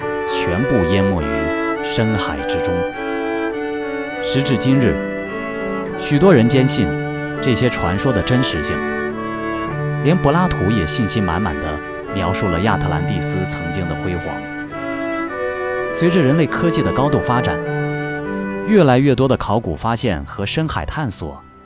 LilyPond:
<<
  \new Staff \with { instrumentName = "trumpet" } { \time 4/4 \tempo 4 = 102 d''2 e''4 fis''4 | g''2 fis''2 | e''2 fis''2~ | fis''8 e''4 d''2 cis''8~ |
cis''8 d''2.~ d''8~ | d''8 e''4 fis''2~ fis''8~ | fis''4 e''4 d''2 | cis''4 d''4 fis''4 b'4 | }
  \new Staff \with { instrumentName = "horn" } { \time 4/4 a'4 b'4 a'2 | b'4 a'2 b'4~ | b'4 a'2.~ | a'2 gis'8 a'4.~ |
a'1~ | a'1~ | a'2 b'2 | a'2.~ a'8 g'8 | }
  \new Staff \with { instrumentName = "cello" } { \time 4/4 fis'2 e'4 d'4~ | d'4 e'4 d'2~ | d'4 cis'4 d'2~ | d'4 cis'8 d'8 e'8 fis'4 e'8~ |
e'8 fis'2.~ fis'8~ | fis'8 cis'4 d'2~ d'8~ | d'4 e'4 fis'4 e'4~ | e'4 d'2. | }
  \new Staff \with { instrumentName = "double bass" } { \time 4/4 d'8 cis'8 b4 cis'4 d'8 cis'8 | b4 cis'4 d'8 cis'8 b8 a8 | g4 a8 g8 fis8 e8 d4~ | d8 a4 b4 a4.~ |
a8 d2. d'8~ | d'8 a4 d2~ d8 | d'4 cis'4 b4 gis4 | a8 g8 fis8 e8 d4 g4 | }
>>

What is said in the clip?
全部淹没于深海之中。时至今日，许多人坚信。这些传说的真实性，连柏拉图也信心满满的描述了亚特兰蒂斯曾经的辉煌。随着人类科技的高度发展，越来越多的考古发现和深海探索，